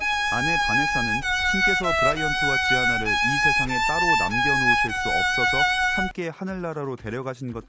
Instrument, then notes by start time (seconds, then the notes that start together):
violin
0.00 G#5
1.21 F#5
1.83 E5
2.16 F#5
3.05 G#5
3.68 A5
4.31 G#5
4.88 F#5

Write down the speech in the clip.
아내 바네사는 신께서 브라이언트와 지아나를 이 세상에 따로 남겨놓으실 수 없어서 함께 하늘나라로 데려가신 것